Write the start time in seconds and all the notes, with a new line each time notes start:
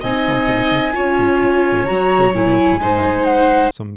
0.00 C4 D#4 D#5 G#5
0.92 C#4 F4 C#5
1.86 F#3 F#4 A#5
2.34 E4 G#5
2.78 G#3 D#4 C5
3.24 F#5